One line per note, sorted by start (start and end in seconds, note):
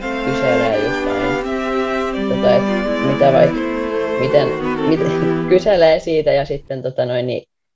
0.00 0.74 A3
0.00 0.71 C4
0.00 0.71 C5
0.00 0.71 F5
0.71 1.45 B3
0.71 1.40 D4
0.71 2.66 G4
0.71 1.06 G5
1.08 1.44 F5
1.40 2.46 C4
1.40 2.15 C4
1.40 2.13 E5
2.13 2.84 G3
2.13 3.54 D5
2.50 3.90 B3
2.67 2.85 F4
2.84 3.19 G#3
2.84 4.27 E4
3.20 3.53 E3
3.53 4.24 A3
3.53 4.61 C5
3.90 4.60 A3
4.25 4.95 D#3
4.25 4.97 F#4
4.60 4.77 B3
4.60 4.76 B4
4.76 4.95 C4
4.76 4.94 A4
4.94 5.67 E3
4.94 5.65 B3
4.94 5.68 E4
4.94 5.65 G4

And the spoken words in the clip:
kyselee just aina. Tota, että mitä vaikka, miten, miten kyselee siitä ja sitten tota noin, niin